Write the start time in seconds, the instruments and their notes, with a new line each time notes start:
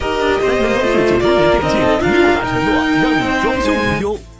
0.00 cello D#4, viola G4, violin A#4 D#5
0.19 cello D4
0.41 cello C4, violin C5
0.60 cello A#3
0.80 cello A3, viola F4
1.19 cello A#3, violin A#4 D5
1.61 cello C4, viola D#4, violin D#5
1.80 violin A4
1.99 cello D4, viola F4, violin A#4 F5
2.41 viola D#4, cello D#4, violin G5
3.19 cello C4, violin C5
3.63 cello G#3, violin G#5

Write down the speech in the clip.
三腾装饰九周年店庆，六大承诺让你装修无忧，